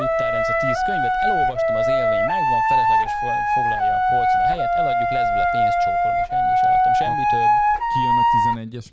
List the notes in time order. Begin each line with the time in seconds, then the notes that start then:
0.00 E5
0.75 F#5
1.54 E5
2.28 A5
3.05 G#5
3.79 F#5
4.56 F5
6.29 F#5
7.01 G#5
7.79 A#5